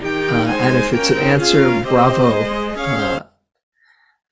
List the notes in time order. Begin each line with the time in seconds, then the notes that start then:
0.00 D#3 D#4 G4 G5
0.46 G#3 C5 G#5
0.90 A#3 C#4 A#4 G5
1.13 C4 D#4
1.36 C#4 F4 G#4 F5
1.59 A#4
1.83 C4 G4 C5 D#5
2.28 G#3 G#4
2.75 C#4 C#5 F5
2.97 C5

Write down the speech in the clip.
Uh, and if it's an answer, bravo. Uh,